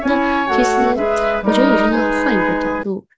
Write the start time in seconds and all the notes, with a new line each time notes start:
0.00 C#4 E4 C#5 G#5
0.46 A3 F#4 F#5
0.95 G#3 G#4 B4 E5
1.41 G3 D#4 A#4 D#5
1.89 G#3 G#4 B4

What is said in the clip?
那其实我觉得有些时候换一个角度。